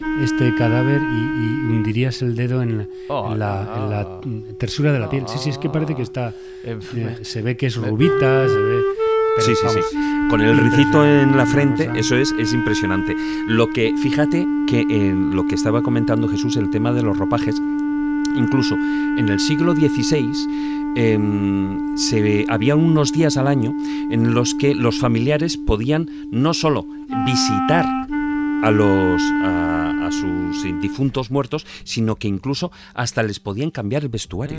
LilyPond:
\new Staff \with { instrumentName = "clarinet" } { \time 4/4 \tempo 4 = 62 dis'2 fis'2~ | fis'1~ | fis'16 g'4 a'4 d'4.~ d'16~ | d'16 dis'2 d'4.~ d'16~ |
d'1~ | d'1~ | d'1 | c'4 d'2. | }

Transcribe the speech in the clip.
este cadáver y, hundirías el dedo en la, oh, en, la, tersura de la piel. Sí, sí, es que parece que está... Eh, se ve que es rubita, se ve sí, sí, sí. Con el ricito en la frente, eso es, es impresionante. Lo que, fíjate que en lo que estaba comentando Jesús, el tema de los ropajes, Incluso en el siglo XVI em, se, había unos días al año en los que los familiares podían no solo visitar a los a, sus difuntos muertos, sino que incluso hasta les podían cambiar el vestuario.